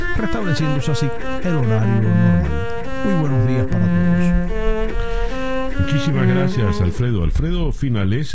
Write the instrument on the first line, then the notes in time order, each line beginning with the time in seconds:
cello
0.00 F4
0.19 E4
0.43 D4
0.60 C4
0.79 A#3
1.22 C4
1.43 A#3
1.64 A3
1.81 G3
2.04 F3
2.46 A#3
2.85 C4
3.27 C3
3.69 F3
4.48 A3
4.90 A#3
5.30 C4
5.73 C#4
6.13 F#3
6.51 G#3